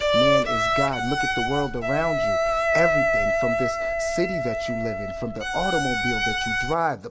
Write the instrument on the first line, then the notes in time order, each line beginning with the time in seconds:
violin
0.00 D5
0.45 E5
0.92 F#5
1.81 E5
5.40 F#5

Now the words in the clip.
Man is God. Look at the world around you. Everything from this city that you live in, from the automobile that you drive, the